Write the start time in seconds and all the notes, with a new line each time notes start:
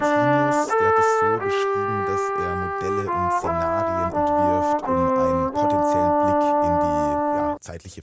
0.00 D4
0.69 A4
1.40 G4
3.07 F4
3.46 E4
4.12 D4
4.86 C4
5.52 D4